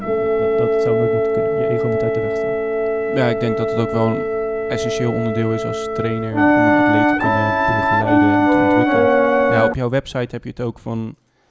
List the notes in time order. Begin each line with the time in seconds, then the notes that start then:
0.00 A3 C#4 A4 E5
6.31 D4 F#5
7.19 C#4 E4 A5
8.02 D4 F#5
8.45 B4
8.85 C#4 C#5
8.91 A#3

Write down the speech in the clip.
Dat, dat, dat zou nooit moeten kunnen. Je ego moet uit de weg staan. Ja, ik denk dat het ook wel een essentieel onderdeel is als trainer om een atleet te kunnen begeleiden en te ontwikkelen. Nou ja, op jouw website heb je het ook van